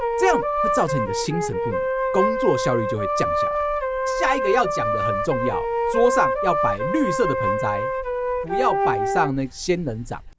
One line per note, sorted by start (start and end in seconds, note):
0.00 0.41 A#4
0.41 0.84 D5
0.86 1.06 C5
1.06 1.27 A#4
1.29 1.50 G#4
1.51 1.71 A#4
1.71 2.96 C5
2.96 3.80 D5
3.80 4.63 C5
4.63 5.26 D5
5.30 5.51 C5
5.51 5.93 A#4
5.93 6.34 C5
6.34 6.77 D5
6.78 8.03 C5
8.03 8.45 B4
8.48 9.33 G4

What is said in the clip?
这样会造成你的心神不宁，工作效率就会降下来。下一个要讲的很重要，桌上要摆绿色的盆栽，不要摆上那仙人掌。